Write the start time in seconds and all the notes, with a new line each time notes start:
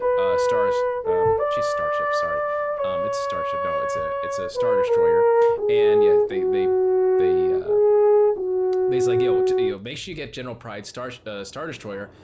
0.00 B4
1.05 A4
1.39 D5
2.77 C#5
4.54 B4
4.87 A#4
5.58 G#4
6.30 F#4
7.65 G#4
8.36 F#4